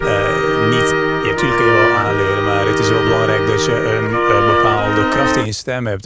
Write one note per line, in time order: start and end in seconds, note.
0.00 1.37 D#3
0.00 1.35 G4
0.00 5.11 A#4
0.00 1.36 D#5
1.35 2.05 A#2
1.35 2.03 F4
1.35 2.04 D5
2.04 4.11 D#3
2.04 4.10 G4
2.04 4.08 D#5
4.11 4.78 A#3
4.11 4.79 F4
4.11 4.76 D5
4.76 5.46 C4
4.76 5.46 D#4
4.76 5.44 D#5
5.11 5.45 A4